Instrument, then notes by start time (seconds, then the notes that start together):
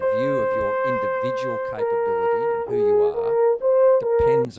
horn
0.00 C5
1.77 A#4
2.68 G#4
3.13 A#4
3.60 C5
4.01 A#4